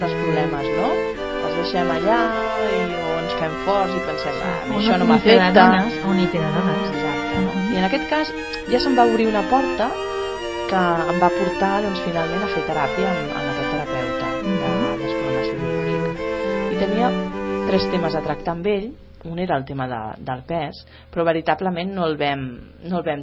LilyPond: <<
  \new Staff \with { instrumentName = "violin" } { \time 4/4 \tempo 4 = 104 b'4 c''4 d''4 e''4 | f''2 e''2 | f''2 g''8 f''8 dis''4 | f''4 g''4. gis''8 ais''4 |
a''4 ais''2 a''4~ | a''4 g''4 f''4 g''4 | e''4 d''4 c''4 b'4 | c''4 d''4 b'2 | }
  \new Staff \with { instrumentName = "violin" } { \time 4/4 gis'4 a'4 g'2 | c''4 d''4 c''2~ | c''4 ais'2.~ | ais'1 |
dis''2 d''4 c''4 | d''2 c''4 d''4 | c''4 b'4 a'4 gis'4 | a'2 g'2 | }
  \new Staff \with { instrumentName = "viola" } { \time 4/4 e'2 d'4 c'8 e'8 | a'4 g'2. | c'4 d'4 dis'8 f'8 g'4 | d'4 dis'2 f'4 |
dis'8 f'8 g'4 f'2~ | f'4 g'4 a'4 d'4 | e'1~ | e'4 d'2. | }
  \new Staff \with { instrumentName = "cello" } { \time 4/4 e4 a4 b4 c'8 b8 | a4 b4 c'4 ais4 | a4 ais4 dis4 g4 | ais4 dis'2 d'4 |
c'4 ais2 f'8 e'8 | d'8 c'8 ais4 a4 b4 | c'4 gis4 a4 e4 | a8 g8 fis4 g2 | }
>>